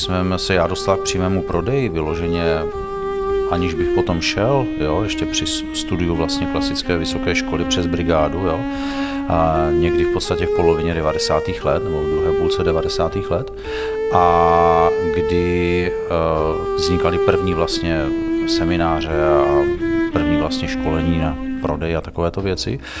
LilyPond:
\new Staff \with { instrumentName = "viola" } { \time 4/4 \tempo 4 = 88 g'2. gis'4 | g'4. f'8 dis'2~ | dis'4 cis'4 c'2 | cis'2 f'4 gis'4 |
ais'4 g'2. | a'1 | g'2 e'2 | f'4 e'8 d'8 c'2 | }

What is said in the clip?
jsme se já dostal k přímému prodeji, vyloženě aniž bych potom šel, jo, ještě při studiu vlastně klasické vysoké školy přes brigádu, jo, a někdy v podstatě v polovině 90. let, nebo v druhé půlce 90. let, a kdy uh, vznikaly první vlastně semináře a první vlastně školení na prodej a takovéto věci,